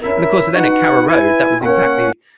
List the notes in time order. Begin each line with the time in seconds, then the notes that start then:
0.00 C#4 E4 A#4 E5
0.53 D#4 F#4 B4 F#5
1.06 E4 G#5
1.62 A#3 C#4 C#5 F#5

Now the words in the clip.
And of course, then at Carrow Road, that was exactly